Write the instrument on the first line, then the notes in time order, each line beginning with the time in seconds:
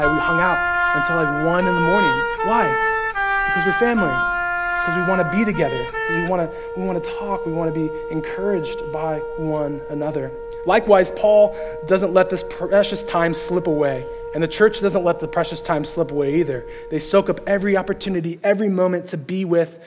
oboe
0.01 F4
1.59 A#4
2.37 A4
3.14 G4
3.94 F4
5.52 A#4
5.92 A4
6.29 A#4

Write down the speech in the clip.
I, we hung out until like 1 in the morning. Why? Because we're family. Because we want to be together. Because we want to we want to talk. We want to be encouraged by one another. Likewise, Paul doesn't let this precious time slip away. And the church doesn't let the precious time slip away either. They soak up every opportunity, every moment to be with